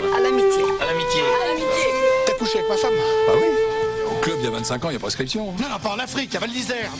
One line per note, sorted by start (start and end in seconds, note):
0.00 0.80 G4
0.81 1.59 B4
1.59 2.38 C5
2.38 4.78 A4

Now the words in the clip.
Hein. À l'amitié. À l'amitié. À l'amitié. T'as couché avec ma femme Bah oui. Au club, il y a 25 ans, il y a prescription. Non, non, pas en Afrique, à Val d'Isère.